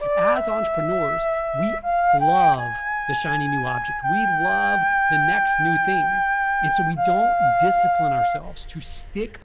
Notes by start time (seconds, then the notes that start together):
0.00 D5
0.35 E5
1.82 F5
2.19 G5
2.56 G#5
4.02 G5
6.96 F5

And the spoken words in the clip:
As entrepreneurs, we love the shiny new object. We love the next new thing. And so we don't discipline ourselves to stick